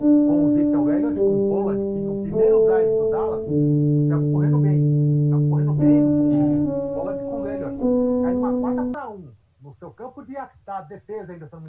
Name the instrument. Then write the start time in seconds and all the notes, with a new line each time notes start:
tuba
0.00 D4
1.15 G3
2.32 A3
3.47 D3
5.78 D4
6.64 C#4
7.81 B3